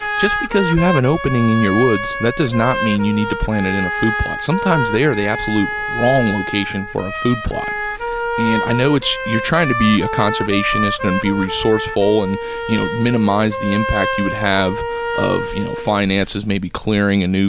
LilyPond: \new Staff \with { instrumentName = "oboe" } { \time 4/4 \tempo 4 = 120 gis'4 ais'8 c''8 cis''2~ | cis''4 c''4 ais'4 gis'4~ | gis'4 ais'4 gis'2~ | gis'2 dis''4 gis'4 |
ais'2 c''4 d''4 | a'4 d''4 c''8 ais'8 a'4 | ais'2. c''4~ | c''4 ais'2. | }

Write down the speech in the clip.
Just because you have an opening in your woods, that does not mean you need to plant it in a food plot. Sometimes they are the absolute wrong location for a food plot. And I know it's you're trying to be a conservationist and be resourceful and you know minimize the impact you would have of you know finances, maybe clearing a new